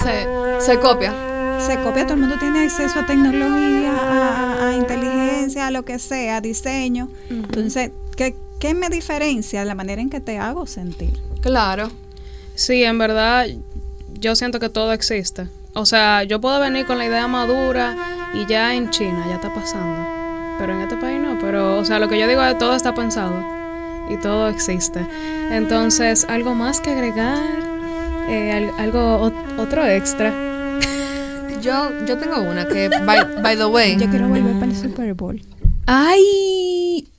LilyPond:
\new Staff \with { instrumentName = "cello" } { \time 4/4 \tempo 4 = 55 b4 c'4 f'4 g'8 c'8 | b8 c'8 g'2.~ | g'1~ | g'2.~ g'16 f'8.~ |
f'4~ f'16 e'2~ e'8.~ | e'2. dis'4 | e'2. cis'4~ | cis'4 d'2 g4 | }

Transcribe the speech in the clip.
se, se, se copia. se copia, todo el mundo tiene acceso a tecnología, a, a- a inteligencia, a lo que sea, a diseño. Entonces, ¿qué, ¿qué me diferencia? La manera en que te hago sentir. Claro. Sí, en verdad, yo siento que todo existe. O sea, yo puedo venir con la idea madura y ya en China ya está pasando. Pero en este país no. Pero, o sea, lo que yo digo es todo está pensado y todo existe. Entonces, algo más que agregar, Eh, al- algo ot- otro extra. Yo, yo tengo una que, by, by the way, Yo quiero volver para el Super Bowl. ¡Ay!